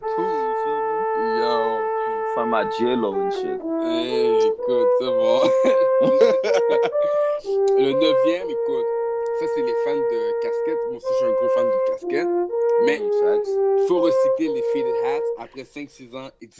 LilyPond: \new Staff \with { instrumentName = "horn" } { \time 4/4 \tempo 4 = 125 a'1~ | a'2~ a'8 g'8 fis'8 e'8~ | e'8 a'4 b'4 c''4.~ | c''4. ais'4 d''4 g'8~ |
g'8 c''4 ais'2~ ais'8~ | ais'2. c''4~ | c''4 f'4 ais'4 gis'4 | g'4 c''4 ais'2 | }